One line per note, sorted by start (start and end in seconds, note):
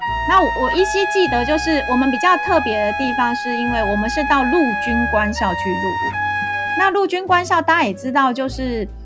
0.00 0.77 A#5
0.77 5.35 G#5
5.35 6.12 A#5
6.13 6.90 G#5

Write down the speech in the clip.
那我我依稀记得，就是我们比较特别的地方，是因为我们是到陆军官校去入伍。那陆军官校大家也知道，就是